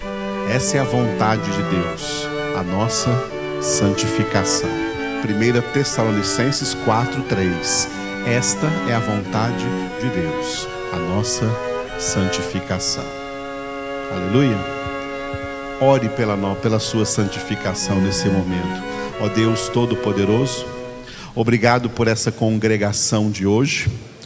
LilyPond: <<
  \new Staff \with { instrumentName = "violin" } { \time 4/4 \tempo 4 = 91 d''2 e''4 fis''4 | e''4 d''4 e''4 g''4 | fis''4 e''4 fis''4 g''4 | fis''4 e''4 fis''2~ |
fis''4 dis''4 fis''4 f''4~ | f''1~ | f''2 fis''4 gis''4 | fis''4 e''4 dis''2 | }
  \new Staff \with { instrumentName = "violin" } { \time 4/4 b'4 a'4 b'8 cis''8 d''4 | cis''4 a'2.~ | a'4 g'4 fis'2 | b'2 ais'4 b'4 |
cis''4 b'4 dis''4 cis''4~ | cis''1~ | cis''2. b'4 | ais'8 b'8 cis''4 b'2 | }
  \new Staff \with { instrumentName = "viola" } { \time 4/4 g'4 d'4 g'4 a'4~ | a'8 g'8 fis'4 e'8 d'8 e'8 cis'8 | d'2 cis'4 d'4~ | d'4 cis'8 b8 cis'4 dis'4 |
fis'4. gis'8 a'4 gis'4~ | gis'1~ | gis'2 cis'2~ | cis'4 fis'2. | }
  \new Staff \with { instrumentName = "cello" } { \time 4/4 g4. fis8 e4 d4 | a4 d4 cis'8 b8 cis'8 a8 | d'2 ais4 b4 | g2 fis4 b4 |
ais4 b4 c'4 cis'4~ | cis'1~ | cis'4. b8 ais8 gis8 fis8 f8 | fis8 gis8 ais4 b4 b,4 | }
>>